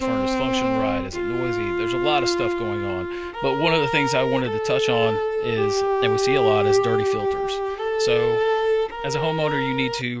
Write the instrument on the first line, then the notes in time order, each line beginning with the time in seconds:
violin
0.00 C4
1.13 F4
3.33 A#4
4.45 A4
5.56 G4
7.78 A4
8.90 A#4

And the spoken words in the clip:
furnace function right? Is it noisy? There's a lot of stuff going on. But one of the things I wanted to touch on is, and we see a lot, is dirty filters. So as a homeowner, you need to